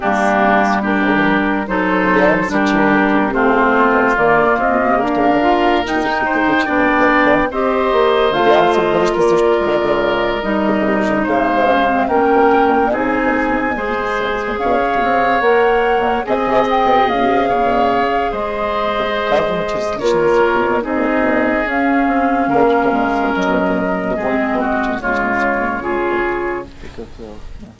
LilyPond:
<<
  \new Staff \with { instrumentName = "flute" } { \time 4/4 \tempo 4 = 72 g'4 ais'4 c''4 ais'4 | c''4 d''8 dis''8 f''4 g''4~ | g''4 dis''4 f''8 dis''8 d''4~ | d''8 dis''4 f''4 g''4 gis''8~ |
gis''4. f''4 fis''4 gis''8 | g''8 f''4. dis''2 | cis''4 dis''4 f''2 | dis''2 cis''2 | }
  \new Staff \with { instrumentName = "oboe" } { \time 4/4 d'4 g'4 a'4 g'4 | f'2 ais'4. c''8 | d''4 c''2 ais'4~ | ais'4. c''4 ais'4 gis'8~ |
gis'8 c''4 cis''2 dis''8~ | dis''4 cis''4 c''2 | ais'4 gis'2 ais'4~ | ais'4 gis'8 fis'8 f'4 gis'4 | }
  \new Staff \with { instrumentName = "clarinet" } { \time 4/4 ais4 d'4 dis'4 d'4 | c'4 ais4. f'8 dis'4 | d'4 g'4 f'2~ | f'8 dis'4. cis'16 c'16 cis'4 dis'8~ |
dis'8 gis'2 ais'4 gis'8~ | gis'1 | f'4 dis'4 cis'2~ | cis'4 c'4 gis4 f'4 | }
  \new Staff \with { instrumentName = "bassoon" } { \time 4/4 g2 fis4 g4 | a4 ais8 c'8 d'4 dis'4 | b4 c'8 ais8 a4 ais8 gis8~ | gis8 g4 gis4 ais4 c'8~ |
c'8 gis4 cis'8 c'8 ais4 c'8~ | c'8 cis'8 cis4 gis2 | ais4 c'4 cis'8 c'8 ais8 gis8 | fis4 gis4 cis2 | }
>>